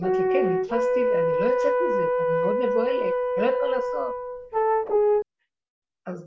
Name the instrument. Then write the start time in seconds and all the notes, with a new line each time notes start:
horn
0.01 F#4
0.69 B4
4.52 A4
4.89 G#4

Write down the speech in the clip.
אומרת לי, כן, נתפסתי ואני לא יוצאת מזה, ואני מאוד מבוהלת, אני לא יודעת מה לעשות. אז